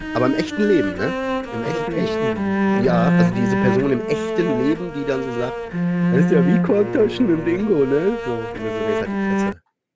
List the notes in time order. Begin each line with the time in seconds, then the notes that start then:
0.00 D#4
0.48 D4
0.97 C4
1.44 A#3
1.91 A3
2.36 G3
2.85 F3
3.32 G3
3.81 A3
4.76 A#3
5.72 F3
6.66 A#2
7.60 A#3
8.57 A3
9.05 G3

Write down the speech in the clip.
Aber im echten Leben, ne? Im Also echten, Im Leben. echten Leben. Ja, also diese Person im echten Leben, die dann so sagt, das ist ja wie Quarktaschen und Ingo, ne? So, wo du so denkst, halt die Fresse.